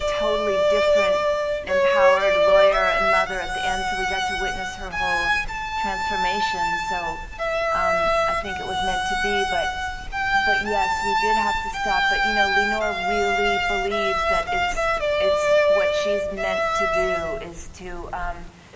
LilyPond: \new Staff \with { instrumentName = "violin" } { \time 4/4 \tempo 4 = 110 d''2. cis''4 | d''4 e''4 fis''2~ | fis''4 gis''4 a''2~ | a''4. e''2 fis''8~ |
fis''2~ fis''8 g''4 a''8~ | a''4. g''2 f''8~ | f''4. e''4 f''8 e''8 d''8~ | d''2 e''2 | }